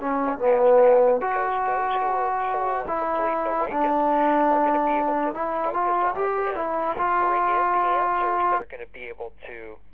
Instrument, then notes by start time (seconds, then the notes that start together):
trombone
0.00 C#4
0.38 B3
1.20 F#4
2.87 E4
3.70 D4
5.34 E4
5.73 F4
6.15 G4
6.55 E4
6.98 F4